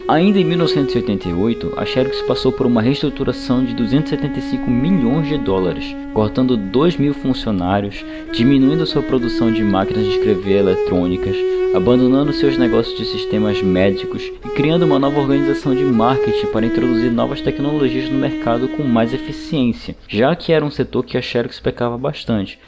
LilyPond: \new Staff \with { instrumentName = "viola" } { \time 4/4 \tempo 4 = 98 fis'2 gis'2~ | gis'4 cis'2.~ | cis'1~ | cis'4 dis'8 e'8 fis'8 dis'8 e'4 |
fis'4 gis'4 fis'2 | e'4 fis'2~ fis'8 gis'8 | fis'8 dis'8 e'8 fis'8 gis'4 e'4 | dis'1 | }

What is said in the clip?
Ainda em 1988, a Xerox passou por uma reestruturação de 275 milhões de dólares, cortando 2 mil funcionários, diminuindo sua produção de máquinas de escrever eletrônicas, abandonando seus negócios de sistemas médicos e criando uma nova organização de marketing para introduzir novas tecnologias no mercado com mais eficiência, já que era um setor que a Xerox pecava bastante.